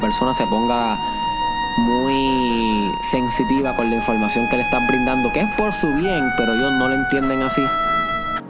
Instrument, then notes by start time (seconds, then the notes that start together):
oboe
0.00 A#5
3.64 G#5
6.03 F#5
7.21 E5